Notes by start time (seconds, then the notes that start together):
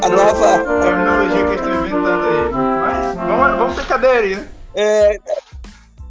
0.00 A3 F4 A4
0.06 C5
0.33 E4 G4
0.63 A#3 D4 F4 D5
0.93 A3 C5
1.27 A#3 D5
1.55 C4 E4 C5
1.88 D4 F4 A#4
2.22 A#3 A4
2.49 C4 E4 G4
2.81 C3
2.87 A#3
3.12 F3 A3 C4 F4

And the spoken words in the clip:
A nova... Terminologia que eles estão inventando aí. Mas vamos, vamos ter cadeira aí, né? É,